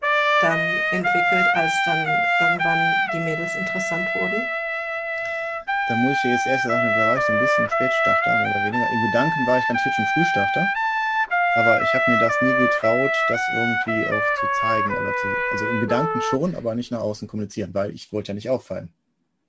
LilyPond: \new Staff \with { instrumentName = "trumpet" } { \time 4/4 \tempo 4 = 117 d''4 dis''4 f''4 g''4 | f''4 g''4 e''2~ | e''2. g''4~ | g''4 e''4 d''4 e''4 |
f''8 g''8 a''2 g''4~ | g''4 a''4 f''4 e''4 | d''4 e''4 fis''4 e''8 d''8 | cis''4 b'2 a'4 | }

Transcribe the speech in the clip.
dann entwickelt, als dann irgendwann die Mädels interessant wurden? da muss ich dir jetzt erst sagen, da war ich so ein bisschen Spätstarter, mehr oder weniger. In Gedanken war ich garantiert schon Frühstarter. Aber ich habe mir das nie getraut, das irgendwie auch zu zeigen oder zu, also im Gedanken schon, aber nicht nach außen kommunizieren, weil ich wollte ja nicht auffallen.